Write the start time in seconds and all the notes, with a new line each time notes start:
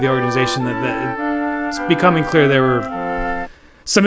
0.00 B3 G4 D5 G5
0.30 F4
0.59 C#4 E4 A4 A5
0.87 G5
1.15 D4 F5
1.74 B3 G4
2.32 C4 E5
2.89 F3 A4 F5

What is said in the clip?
the organization that, that it's becoming clear there were some